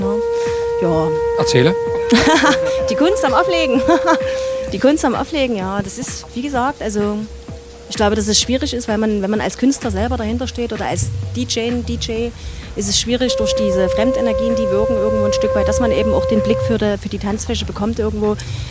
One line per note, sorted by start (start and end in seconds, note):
0.00 2.35 A#4
2.40 4.75 C5
4.75 13.26 A#4
13.26 16.78 C5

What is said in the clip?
Ne? Ja, Erzähle. die Kunst am Auflegen. die Kunst am Auflegen, ja. Das ist, wie gesagt, also ich glaube, dass es schwierig ist, weil man, wenn man als Künstler selber dahinter steht oder als DJ, DJ, ist es schwierig durch diese Fremdenergien, die wirken irgendwo ein Stück weit, dass man eben auch den Blick für die, für die Tanzfläche bekommt irgendwo.